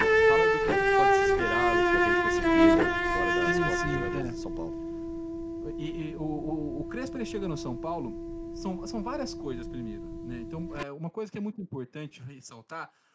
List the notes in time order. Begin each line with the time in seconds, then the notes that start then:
0.00 A4
0.71 G4
1.39 F4
2.43 E4
2.82 F4
4.20 E4